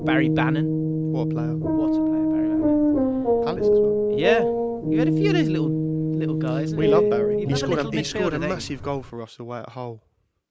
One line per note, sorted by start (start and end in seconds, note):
0.00 1.61 D#3
1.64 2.61 D#4
2.62 2.94 D4
2.94 3.24 C4
3.24 3.57 A#3
3.58 4.21 G#3
4.21 4.82 A#3
4.82 6.76 D#3
6.80 7.44 G#3
7.45 8.10 C#3